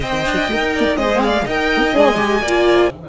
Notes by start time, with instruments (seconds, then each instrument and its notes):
0.00 cello C4, viola C5, violin D#5 G5
0.25 cello D4
0.51 cello D#4, viola A#4
0.74 violin D5
0.95 cello G#3, viola G#4, violin C5 D#5
1.22 violin D5 F5
1.45 cello D#4, viola A#4, violin D#5 G5
1.93 cello G#3, viola G#4, violin G#5
2.17 viola G4
2.41 cello A#3, viola F4, violin D5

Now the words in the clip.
dijo Moshe, tú, tú pon cuándo, tú pon.